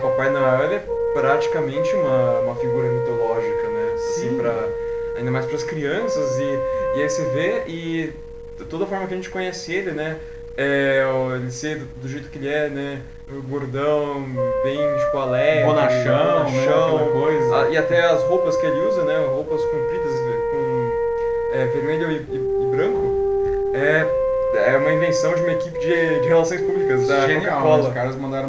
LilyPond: \new Staff \with { instrumentName = "horn" } { \time 4/4 \tempo 4 = 70 c''4 ais'4 c''4 ais'4~ | ais'2. c''4~ | c''4 ais'2.~ | ais'1~ |
ais'8. c''8 d''8 dis''4 d''8 c''8 ais'16~ | ais'8. c''2 ais'4~ ais'16~ | ais'2 g'2 | c''2 b'4 g'4 | }